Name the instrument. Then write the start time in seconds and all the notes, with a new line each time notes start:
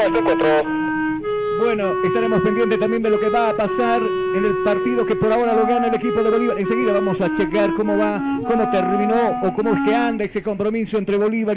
clarinet
0.00 E4
0.60 D#4
1.20 G#4
1.79 F#4
3.01 G#4
3.63 F#4
5.41 B3
6.00 G#4
6.60 F#4
7.19 D#4
7.48 E4
7.81 D#4
8.12 C#4
8.40 B3
9.58 C#4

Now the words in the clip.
este encuentro. Bueno, estaremos pendientes también de lo que va a pasar en el partido que por ahora lo gana el equipo de Bolívar. Enseguida vamos a checar cómo va, cómo terminó o cómo es que anda ese compromiso entre Bolívar